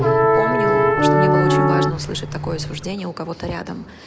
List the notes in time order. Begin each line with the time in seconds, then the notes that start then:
0.00 C#3 E4 A4
0.50 G#4
0.95 D3 D4 F#4
1.44 C#4